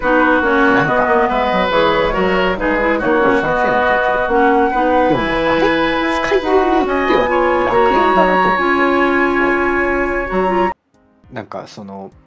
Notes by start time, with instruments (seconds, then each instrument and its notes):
0.00 bassoon B3, clarinet D#4, oboe F#4, flute B4
0.41 bassoon A#3, clarinet C#4, flute C#5
0.85 clarinet B3, bassoon B3, flute D#5
1.06 bassoon A#3
1.29 bassoon G#3, oboe B4, flute E5
1.45 flute D#5
1.52 bassoon F#3
1.69 bassoon E3, clarinet G#4, flute C#5
2.12 bassoon F#3, clarinet F#4, oboe A#4
2.56 bassoon G#3, clarinet D#4, oboe G#4, flute B4
2.80 clarinet E4
2.98 bassoon A#3, clarinet D#4, oboe F#4, flute C#5
3.20 clarinet C#4
3.42 bassoon B3, clarinet B3, flute D#5
4.27 bassoon A#3, clarinet C#4, flute F#5
4.70 bassoon B3, clarinet D#4, oboe B4
5.12 bassoon E3, clarinet E4, flute G#5
6.01 bassoon E4
6.41 bassoon D#4, clarinet F#4, flute F#5
6.85 bassoon C#4, oboe D#5, flute G#5
7.07 bassoon B3
7.26 clarinet F4, oboe C#5
7.70 bassoon A#3, clarinet F#4, flute A#5
7.93 bassoon G#3
8.13 bassoon F#3
8.56 bassoon C#4, clarinet F4, flute G#5
10.26 bassoon F#3, clarinet F#4, flute A#5
10.47 clarinet F4